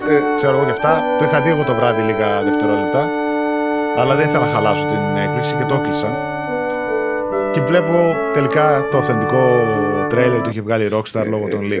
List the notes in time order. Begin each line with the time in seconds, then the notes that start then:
0.00 D4 F#4 A4 F#5
0.39 C#4 E4
0.78 D4 G5
0.84 B3 B4
1.59 C#4 E4 A4
2.40 D4 F#5
4.07 D3
5.64 D4
6.09 C#4
6.47 B3 B4
6.86 A3
7.30 G3 E5
8.09 A3 C#4 A4
8.49 D5
8.90 D3 F#4
9.73 D4
10.12 C4 E4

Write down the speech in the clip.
Ε, ξέρω εγώ και αυτά. Το είχα δει εγώ το βράδυ λίγα δευτερόλεπτα. Αλλά δεν ήθελα να χαλάσω την έκπληξη και το έκλεισα. Και βλέπω τελικά το αυθεντικό τρέιλερ το είχε βγάλει η Rockstar λόγω των leaks.